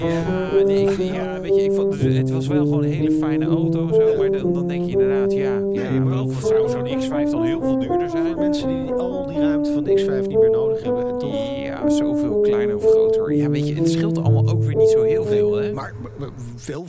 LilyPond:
\new Staff \with { instrumentName = "tuba" } { \time 4/4 \tempo 4 = 122 e8 fis8 g4 fis4 g4 | c4 d4 dis4 e4 | a8 g8 f4 g2 | c4 a8 b8 c'8 d'8 e'8 c'8 |
f'8 e'8 d'8 c'8 b8 cis'8 d'4 | g4 a4 b4 cis'4 | d'4 gis4 a4 d4 | e4 a,4 a4 gis4 | }